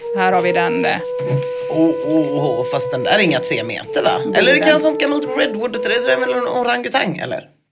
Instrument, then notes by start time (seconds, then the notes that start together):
horn
0.00 A#4
0.96 B4
3.85 A4
5.70 B4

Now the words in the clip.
Här har vi den. eh, Oh, oh, oh, fast den där är inga tre meter va? Bilden. Eller det kan vara sånt gammalt redwood-träd, det är väl en orangutang eller?